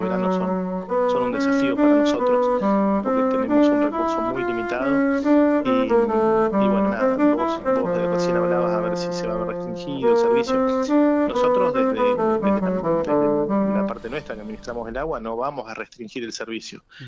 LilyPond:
\new Staff \with { instrumentName = "bassoon" } { \time 4/4 \tempo 4 = 138 fis2 b4 cis'4 | d'4 b4 g4 c'4 | d'4 e'4 f'4 cis'4 | d'4 c'8 ais8 a4 g4 |
c'8 d'8 e'8 c'8 f2~ | f2. ais4 | c'4 d'4 b4 c'8 b8 | a8 g8 fis8 e8 d4 g4 | }